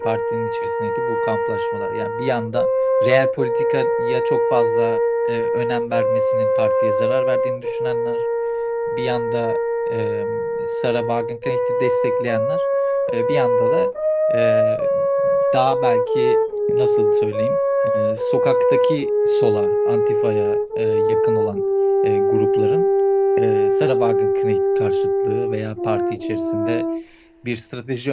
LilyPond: \new Staff \with { instrumentName = "horn" } { \time 4/4 \tempo 4 = 71 ais'2. c''4 | ais'2. c''4~ | c''4 ais'2.~ | ais'4. b'4 cis''4 b'8~ |
b'8 dis''4 cis''4 b'8 a'8 gis'8~ | gis'8 cis''4 b'4 gis'4.~ | gis'8 a'4 g'2~ g'8~ | g'2~ g'8 f'8 e'4 | }